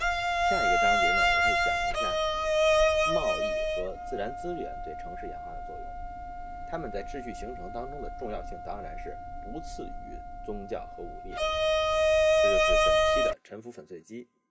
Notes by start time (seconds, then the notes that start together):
0.00 F5
1.94 D#5
3.87 F5
11.37 D#5